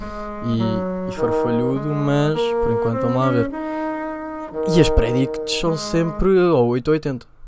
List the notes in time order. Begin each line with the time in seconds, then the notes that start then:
0.00 G#3
0.57 F#3
1.16 D#3
1.74 G#3
2.33 A#3
2.91 C4
3.19 C#4
3.51 D#4
4.52 D#3
5.65 G#3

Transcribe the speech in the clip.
e, e farfalhudo, mas por enquanto vamos lá ver. E as predicts são sempre ou 8 ou 80